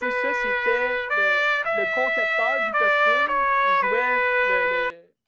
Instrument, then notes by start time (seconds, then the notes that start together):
trumpet
0.01 B4
1.09 D5
1.64 E5
2.73 D5
3.28 C#5
3.82 B4